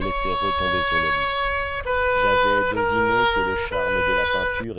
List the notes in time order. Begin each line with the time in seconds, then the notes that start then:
0.00 C#5
1.85 B4
2.75 A#4
3.70 B4